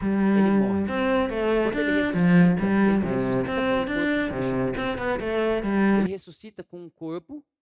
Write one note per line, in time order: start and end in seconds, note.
0.01 0.87 G3
0.88 1.29 C4
1.29 1.72 A3
1.73 2.13 D4
2.13 2.57 F3
2.59 3.02 G3
3.03 3.46 C3
3.46 3.87 C4
3.87 4.30 D4
4.30 4.73 C3
4.77 4.98 C4
4.98 5.19 B3
5.19 5.62 A3
5.62 6.05 G3